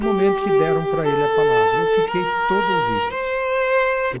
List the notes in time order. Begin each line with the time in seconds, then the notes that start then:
0.01 G4
1.04 A4
2.07 A#4
3.10 C5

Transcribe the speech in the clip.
momento que deram para ele a palavra, eu fiquei todo ouvidos. Eu